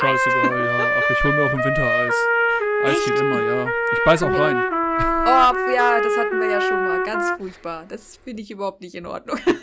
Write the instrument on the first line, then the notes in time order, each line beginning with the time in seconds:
trumpet
0.00 C5
0.50 D5
1.56 D#5
2.09 A#4
2.60 G#4
3.65 A#4
4.20 F#4
4.70 E4
5.50 F#4
5.78 G#4
6.30 F#4
7.13 F4